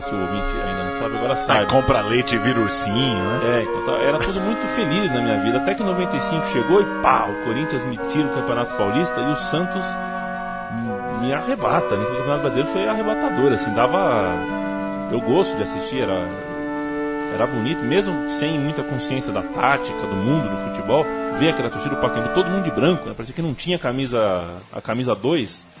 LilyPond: <<
  \new Staff \with { instrumentName = "flute" } { \time 4/4 \tempo 4 = 83 f''4. fis''8 gis''4 f''4~ | f''8 dis''8 cis''4 dis''4 f''4 | dis''4 cis''4 b'4 cis''4 | dis''4 cis''2 b'8 cis''8 |
d''4 e''4 fis''2 | e''2 fis''2~ | fis''1 | e''2 d''2 | }
  \new Staff \with { instrumentName = "oboe" } { \time 4/4 cis''2 dis''4 cis''4 | c''4 ais'4 gis'2 | ais'2 gis'4 fis'4~ | fis'1 |
b'4. a'4. b'4~ | b'4 a'2.~ | a'2. b'4~ | b'4 a'8 g'8 fis'2 | }
  \new Staff \with { instrumentName = "clarinet" } { \time 4/4 gis'1 | f'2 dis'4 cis'4 | ais4 dis'2 cis'4 | b4 ais2 b4 |
fis'4 e'4 d'2~ | d'4 cis'4 d'2~ | d'1~ | d'4 cis'4 a2 | }
  \new Staff \with { instrumentName = "bassoon" } { \time 4/4 cis4 cis'4 c'4 cis'4 | a4 ais4 c'4 cis'4 | g2 gis4 ais4 | b4 fis2 b,4 |
b4 cis'4 d'8 cis'8 b8 a8 | g4 a4 d2~ | d4 d'4. cis'8 b8 a8 | g4 a4 d2 | }
>>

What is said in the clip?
Se o ouvinte ainda não sabe, agora sabe. Aí compra leite e vira ursinho, né? É, então tá, era tudo muito feliz na minha vida. Até que 95 chegou e pá, o Corinthians me tira o Campeonato Paulista e o Santos me arrebata, né? Aquele Campeonato Brasileiro foi arrebatador, assim, dava. Deu gosto de assistir, era, era bonito, mesmo sem muita consciência da tática, do mundo do futebol, ver aquela torcida do Pacaembu, todo mundo de branco, né? Parecia que não tinha camisa, a camisa 2,